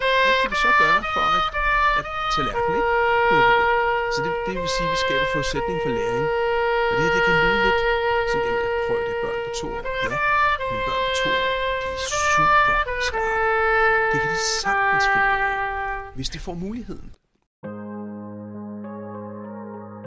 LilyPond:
\new Staff \with { instrumentName = "oboe" } { \time 4/4 \tempo 4 = 119 c''4 d''4 dis''4 d''4 | dis''4 ais'2.~ | ais'4 c''2 ais'4~ | ais'1~ |
ais'2.~ ais'8 c''8 | d''4 c''2. | d''4. b'8 a'2~ | a'4 g'2. | }